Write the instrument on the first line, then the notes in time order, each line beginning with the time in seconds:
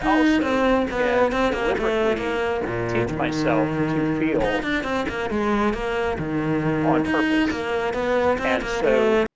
cello
0.01 D#4
0.42 C4
0.90 B3
1.31 C4
1.53 A#3
1.77 A3
2.17 A#3
2.66 A#2
3.08 D#3
4.43 D#4
4.63 D4
4.83 C4
5.08 A#3
5.29 G#3
5.73 A#3
6.18 D#3
7.05 D#4
7.51 A#3
7.93 B3
8.38 C4
8.61 A#3
8.84 A3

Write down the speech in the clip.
also can deliberately teach myself to feel on purpose. And so